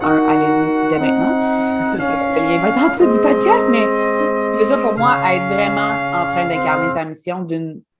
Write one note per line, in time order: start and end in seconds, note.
0.00 0.98 D#4
0.00 0.98 F#4
0.00 0.98 A#4
0.00 1.98 F#5
0.98 1.98 C4
0.98 1.98 D#4
0.98 6.97 G#4
1.98 2.98 C#4
1.98 2.98 F5
2.99 4.96 G#3
2.99 4.99 C4
2.99 4.96 D#5
4.96 6.96 C#3
4.96 6.50 C#4
4.96 6.96 F5
6.51 6.97 C4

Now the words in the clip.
un, allez-y dès maintenant. Euh, le lien va être en dessous du podcast, mais je veux dire pour moi, être vraiment en train d'incarner ta mission d'une